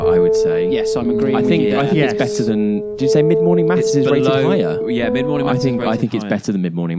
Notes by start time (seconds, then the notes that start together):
0.00 A3
1.01 G#3
2.99 A3
5.00 B3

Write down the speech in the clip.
I would say. Yes, I'm agreeing I with think you I there. think Yes. it's better than. Did you say Mid Morning Matters It's is rated below- higher? yeah, Mid Morning I Matters think is I rated think it's better than Mid Morning